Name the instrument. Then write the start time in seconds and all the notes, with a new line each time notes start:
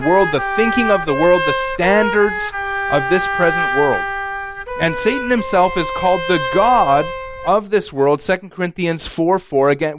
oboe
0.00 G#4
0.36 G4
1.06 C5
1.81 A#4
2.19 G#4
2.51 G4
4.66 B4
5.36 C5